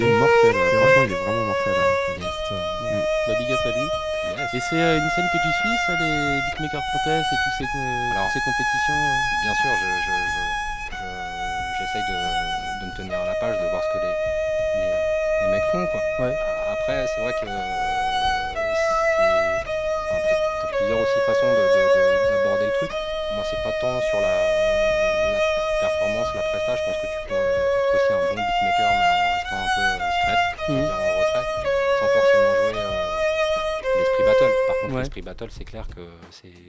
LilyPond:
\new Staff \with { instrumentName = "violin" } { \time 4/4 \tempo 4 = 55 ais'8 c''8 cis''4 dis''2 | f''2 fis''4 gis''4~ | gis''2 fis''2 | dis''1 |
fis''4 e''4 dis''4 cis''4~ | cis''4 dis''2.~ | dis''4 cis''4 f''4 fis''8 f''8 | dis''4 cis''4 dis''4 c''4 | }